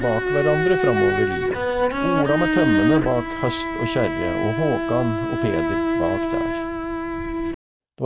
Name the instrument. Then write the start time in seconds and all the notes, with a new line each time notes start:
cello
0.00 F#4
1.54 B3
1.91 C#4
2.25 D#4
3.04 E4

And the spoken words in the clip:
bak hverandre framover lia, Ola med tømmene bak hest og kjerre og Håkan og Peder bak der. Det